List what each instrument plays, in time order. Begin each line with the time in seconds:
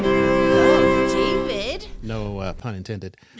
0.00 cello C3, viola G3, violin E4 C5